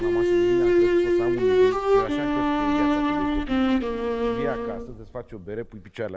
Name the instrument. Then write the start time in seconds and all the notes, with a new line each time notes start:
viola
0.00 F4
1.37 F#4
1.71 G4
2.06 D4
3.47 C4
3.81 A#3